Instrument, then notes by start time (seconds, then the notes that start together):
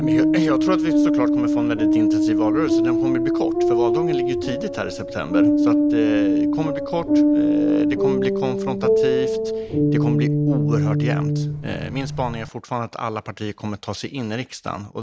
tuba
0.00 D#4
0.87 D4
1.77 D#4
2.66 E4
3.54 F4
4.42 C#4
5.29 D4
6.62 C#4
7.07 D4
7.96 G3
8.80 A3
9.72 D3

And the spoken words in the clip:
Jag tror att vi såklart kommer få en väldigt intensiv valrörelse. Den kommer bli kort, för valdagen ligger ju tidigt här i september. Så att det eh, kommer bli kort, eh, det kommer bli konfrontativt. Det kommer bli oerhört jämnt. Eh, min spaning är fortfarande att alla partier kommer ta sig in i riksdagen och